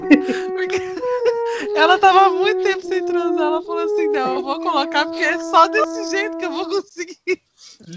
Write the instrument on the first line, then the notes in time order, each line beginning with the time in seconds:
horn
0.00 F#4
0.99 B4
1.19 A#4
1.60 G#4
2.01 F#4
2.83 F4
3.64 G#4
4.24 F#4
4.43 E4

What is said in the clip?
Porque ela tava há muito tempo sem transar. Ela falou assim: não, eu vou colocar porque é só desse jeito que eu vou conseguir.